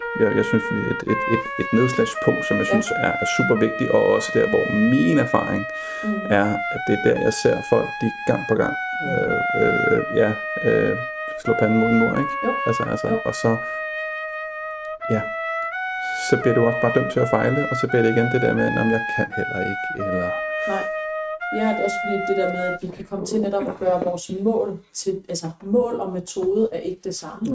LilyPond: \new Staff \with { instrumentName = "trumpet" } { \time 4/4 \tempo 4 = 84 ais'4. c''8 cis''4 dis''4 | f''4 dis''2.~ | dis''4 f''8 fis''8 gis''2 | fis''4 f''4 dis''2 |
f''4 cis''4 dis''2~ | dis''4 e''4 fis''4 dis''4 | e''4 fis''4 gis''4 fis''4 | dis''2 f''2 | }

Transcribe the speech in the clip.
jeg, jeg synes, et, et, et, et nedslagspunkt, som jeg Ja. synes er, er super vigtigt, og også der, hvor min erfaring Mm. er, at det er der, jeg ser folk, de gang på gang, øh, øh, ja, øh, slå panden mod en mur, ikke? Jo. Altså, altså, Jo. og så, ja, så bliver du også bare dømt til at fejle, og så bliver det igen det der med, om jeg kan heller ikke, eller, Nej. Ja, det er også fordi det der med, at vi kan komme til netop at gøre vores mål til, altså mål og metode er ikke det samme.